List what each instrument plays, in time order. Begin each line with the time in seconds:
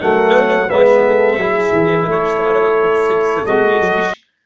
0.00 tuba F#3, trombone A3, horn A#4, trumpet F#5
0.35 horn C#5
0.67 tuba G#3, trombone B3, horn B4, trumpet E5
1.05 horn A4
1.37 tuba F#3, trombone E4, horn G#4
1.72 tuba E3
2.06 tuba A3, horn A4, trumpet C#5
3.46 tuba G#3, trombone F#4, trumpet D#5
3.80 tuba F#3